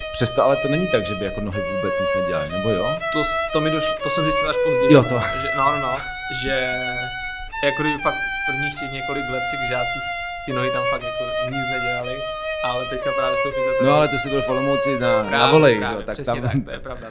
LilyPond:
\new Staff \with { instrumentName = "violin" } { \time 4/4 \tempo 4 = 120 dis''2. cis''4~ | cis''4 dis''4 e''4 dis''4 | cis''4 b'4 e''2 | fis''2. a''4 |
g''4. f''2~ f''8~ | f''4 cis''4 dis''4 f''4 | dis''2 cis''4 c''4 | f''8 dis''8 cis''4 c''8 ais'4. | }